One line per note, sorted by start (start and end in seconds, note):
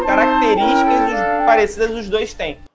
0.00 0.58 C4
0.00 0.57 D#4
0.00 0.54 C5
0.00 0.56 A5
0.56 1.09 C#4
0.56 1.08 E4
0.56 0.85 A#4
0.56 1.10 G5
0.85 1.67 A4
1.08 1.62 D4
1.08 1.63 D4
1.08 1.38 F5
1.38 1.65 G5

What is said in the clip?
Características parecidas os dois têm.